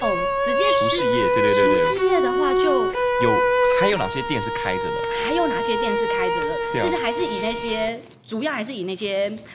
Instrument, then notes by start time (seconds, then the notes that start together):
violin
0.00 C#5
0.97 B4
1.96 F#4
2.93 B4
3.94 A#4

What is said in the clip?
哦，直接吃除夕夜，对对对对。除夕夜的话就有还有哪些店是开着的？还有哪些店是开着的？啊、其实还是以那些主要还是以那些